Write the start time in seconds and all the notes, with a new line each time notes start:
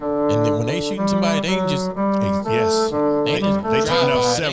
0.00 D3
0.96 G3
1.46 F#3
1.95 G3
2.43 A3
2.89 D3
3.40 G3
3.62 A3
3.87 B3